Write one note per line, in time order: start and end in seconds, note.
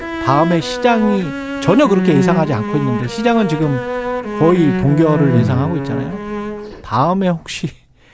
0.00 0.60 E4
0.60 1.21 B3
1.22 1.83 C#4
1.83 2.43 F#3
2.43 3.04 G#3
3.04 3.62 A#3
3.62 4.24 B3
4.24 4.54 G#3
4.56 4.86 F#3
4.86 5.47 E3
5.49 6.09 C#3
6.09 6.70 G#3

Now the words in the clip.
다음에 시장이 전혀 그렇게 예상하지 않고 있는데 시장은 지금 거의 동결을 음. 예상하고 있잖아요. 다음에 혹시